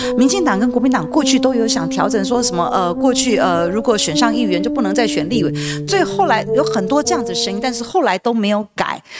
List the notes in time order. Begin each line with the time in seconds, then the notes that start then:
0.00 B3
1.15 C4
2.36 B3
2.95 C4
3.54 C#4
4.09 D4
5.31 D3
5.88 G3
6.45 A3
7.04 A#3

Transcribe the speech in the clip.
民进党跟国民党过去都有想调整，说什么呃，过去呃，如果选上议员就不能再选立委。最后来有很多这样子声音，但是后来都没有改。